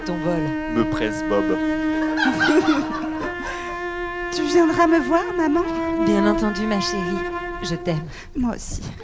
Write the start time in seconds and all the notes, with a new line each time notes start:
0.00 D#4
3.23 F4
5.62 E4
6.42 F4